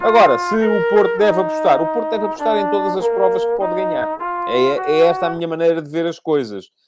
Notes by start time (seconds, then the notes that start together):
0.00 F4
0.61 A#4
1.20 D#4
2.38 D4
3.00 A#3
3.60 D#4
4.19 F4
4.76 F#4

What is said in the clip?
Agora, se o Porto deve apostar, o Porto deve apostar em todas as provas que pode ganhar. É, é esta a minha maneira de ver as coisas.